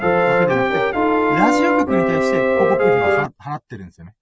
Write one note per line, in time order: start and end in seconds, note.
0.00 0.49 F3
0.00 0.47 A4
0.00 0.70 C5
0.00 0.47 F5
0.47 0.69 C4
0.47 0.94 G4
0.47 0.92 G5
0.69 0.92 C#4
0.69 0.93 A#4
0.92 1.38 D#4
0.92 1.87 F4
0.92 1.39 A4
0.92 1.85 F5
1.38 1.85 D4
1.38 1.88 B4
1.87 2.56 C4
1.87 2.78 G4
1.87 3.00 C5
1.87 2.79 E5
2.56 2.78 A#3
2.78 3.01 G#3
2.78 3.25 G#4
2.78 3.25 F5
3.00 3.25 G3
3.00 3.24 D5